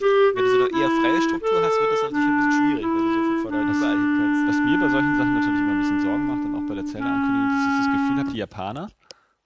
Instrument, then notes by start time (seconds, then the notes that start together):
clarinet
0.00 G4
0.33 F#4
0.69 E4
1.40 A4
2.10 D4
2.79 E4
3.47 D4
6.96 C#4